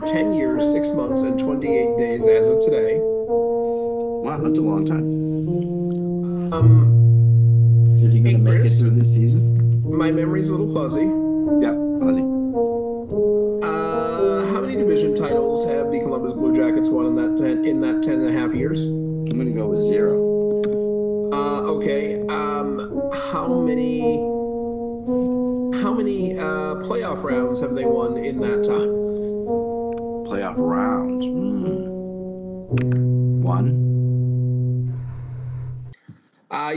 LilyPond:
\new Staff \with { instrumentName = "tuba" } { \time 4/4 \tempo 4 = 55 dis'8 d'8 c'8 ais8 a4 ais4 | dis4 f4 ais,2~ | ais,4 dis4 dis'8 d'8 c'8 ais8 | gis8. ais16 g8 gis8 ais4 dis'4~ |
dis'4 dis4 gis2~ | gis4 cis'8 b8 ais4 b4 | fis4 b8 ais8 gis4 ais4 | b4 fis4 b,2 | }